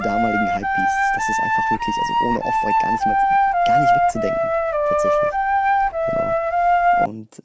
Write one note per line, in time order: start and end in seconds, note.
0.00 0.59 F5
0.61 1.17 G5
1.17 1.76 A5
1.79 2.37 A#5
2.40 2.99 A5
2.99 3.53 G5
3.53 4.11 F5
4.14 4.72 E5
4.72 5.30 D5
5.31 5.90 G5
5.92 6.50 E5
6.50 7.06 F5